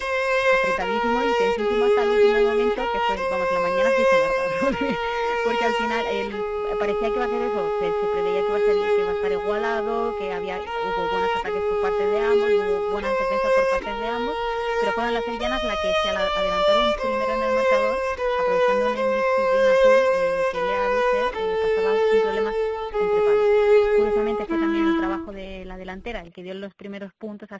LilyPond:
\new Staff \with { instrumentName = "violin" } { \time 4/4 \tempo 4 = 76 c''4 ais'4 gis'4. ais'8 | c''2 ais'2 | gis'1~ | gis'4. ais'4 gis'4.~ |
gis'8 c''4 ais'2 dis''8~ | dis''8 d''4 c''4. b'4 | c''2 b'4 a'4~ | a'4 gis'2 e'4 | }